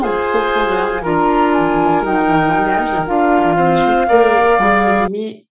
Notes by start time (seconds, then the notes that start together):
0.00 F4 G#4 C5 G#5
1.02 D4 F4 A#4 A#5
1.53 G#5
2.03 D#4 G5
3.06 D4 F4 F5
3.55 C4 C5
4.07 A#3 A#4 D5
4.58 G3 G#4